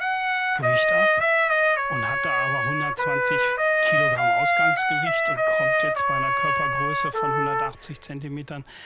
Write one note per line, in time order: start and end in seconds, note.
0.00 0.59 F#5
0.62 1.20 D#5
1.20 1.49 E5
1.49 1.76 D#5
1.76 2.95 C#5
2.98 3.57 B4
3.57 4.16 D#5
4.17 4.76 F5
4.76 5.06 F#5
5.06 5.35 E5
5.36 5.95 D#5
5.95 7.13 C#5
7.13 7.73 A4